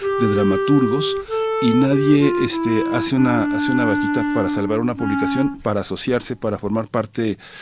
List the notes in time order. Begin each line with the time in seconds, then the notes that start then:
0.00 G4
1.27 A4
1.90 G4
2.18 F4
2.49 E4
3.13 D4
4.94 C#4